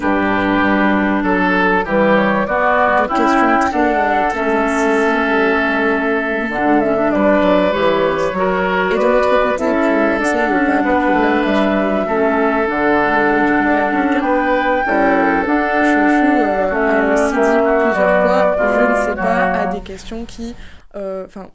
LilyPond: <<
  \new Staff \with { instrumentName = "flute" } { \time 4/4 \tempo 4 = 97 b'2 a'4 b'8 cis''8 | d''4 g''4 fis''4 e''4~ | e''2~ e''8 fis''8 e''8 d''8~ | d''8 cis''2 d''4 e''8~ |
e''8 fis''2 e''4.~ | e''8 fis''2~ fis''8 g''4~ | g''4 fis''2 e''8 d''8 | e''4 d''2 cis''4 | }
  \new Staff \with { instrumentName = "oboe" } { \time 4/4 g'2 a'4 g'4 | fis'4 e'4 a'2~ | a'2.~ a'8 b'8~ | b'4. ais'4 b'4 a'8~ |
a'4. b'2 a'8~ | a'2. b'4 | a'2. fis'4 | g'8 fis'4. f'4 fis'4 | }
  \new Staff \with { instrumentName = "clarinet" } { \time 4/4 d'2. g4 | b4 e'4 d'4 cis'4~ | cis'2~ cis'8 d'8 cis'16 d'8.~ | d'8 g'4 fis'2 e'8~ |
e'8 d'2. cis'8~ | cis'8 d'2.~ d'8 | e'4 d'2 cis'4~ | cis'4 fis4 gis4 ais4 | }
  \new Staff \with { instrumentName = "bassoon" } { \time 4/4 g,4 g4 fis4 e4 | b4 cis'4 d'4 a4~ | a2~ a8 d4 g8 | fis8 e4 fis4 b4 cis'8~ |
cis'8 d'8 cis'8 b8 a8 g4 a8~ | a8 d4. d'8 cis'8 b4 | cis'4 d'2 a4 | ais4 b4 b,4 fis4 | }
>>